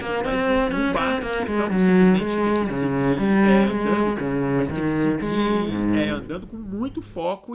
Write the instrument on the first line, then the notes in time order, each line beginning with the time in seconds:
cello
0.00 A#3
0.24 C4
0.71 C#4
0.97 C4
1.21 A#3
1.47 G#3
1.70 F#3
2.19 G#3
2.69 C#3
3.17 G3
3.67 G#3
4.19 C#3
4.69 D#3
5.20 G#3
5.69 G#2